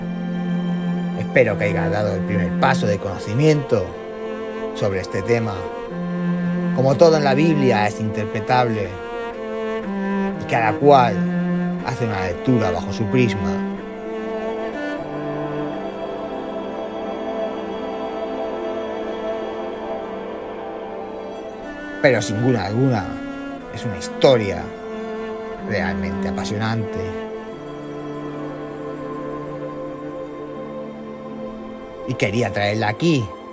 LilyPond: \new Staff \with { instrumentName = "cello" } { \time 4/4 \tempo 4 = 61 f4. e8 f4 ais4 | a4 ais4 f4 g4 | a4 ais8 a8 g8 dis8 f4 | ais8 a8 g4 a4 d'16 d8. |
a1~ | a2 d'4 cis'4 | b4 a4 g4 a4 | d1 | }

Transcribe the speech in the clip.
Espero que haya dado el primer paso de conocimiento sobre este tema. Como todo en la Biblia es interpretable y cada cual hace una lectura bajo su prisma. Pero sin duda alguna es una historia realmente apasionante. y quería traerla aquí,